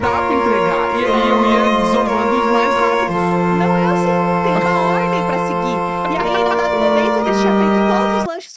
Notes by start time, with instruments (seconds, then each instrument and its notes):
0.00 double bass A#3, trombone F4, saxophone A#4, violin C#5
1.03 double bass A3, saxophone C5, violin D#5
2.06 double bass A#3, saxophone A#4, violin C#5
3.08 double bass F3, saxophone A4, violin C5
6.19 double bass A#3, saxophone A#4, violin D5
6.73 double bass A3
7.23 double bass G3, trombone G4, violin D#5